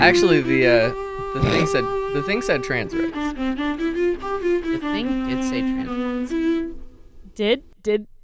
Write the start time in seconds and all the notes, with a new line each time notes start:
0.00 F4
0.44 E4
0.61 F4
0.81 G4
2.91 E4
3.14 D4
3.36 C4
3.57 D4
3.78 E4
3.95 F4
4.21 G4
4.41 F4
4.63 E4
4.81 D4
5.04 C4
5.86 B3
6.30 E4